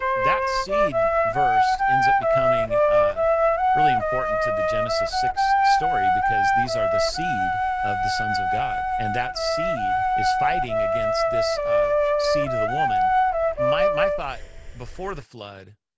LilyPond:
\new Staff \with { instrumentName = "flute" } { \time 4/4 \tempo 4 = 135 c''4. d''8 e''4 fis''4 | g''4 e''4 d''4 e''4 | fis''4 dis''2 e''8 fis''8 | g''4 fis''4 g''4 e''4 |
fis''1~ | fis''4 e''4 fis''2 | e''2 d''2 | e''8 fis''16 g''16 fis''4 e''8 d''4. | }